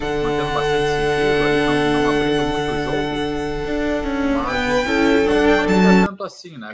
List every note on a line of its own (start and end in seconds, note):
0.00 3.65 D3
0.00 4.85 D4
0.00 4.46 A4
0.00 4.46 F#5
3.65 4.04 D4
4.04 4.44 C#4
4.44 4.85 B3
4.44 4.87 B4
4.44 5.27 G5
4.85 5.26 C#4
4.85 5.25 E4
4.85 6.06 A4
5.25 5.86 D4
5.25 5.68 D4
5.25 5.47 F#5
5.47 5.67 G5
5.67 6.06 F#3
5.67 6.06 A5
5.87 6.06 C#4